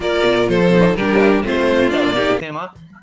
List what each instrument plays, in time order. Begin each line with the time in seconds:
0.00 cello A#3, viola F4, violin A#4 D5
0.48 cello F3, violin A4 C5
0.73 viola D#4
0.95 cello G3, viola D4, violin G4 A#4
1.43 cello A3, viola C4, violin F4 C5
1.89 cello A#3, viola D4, violin D5
2.14 viola D#4, violin G4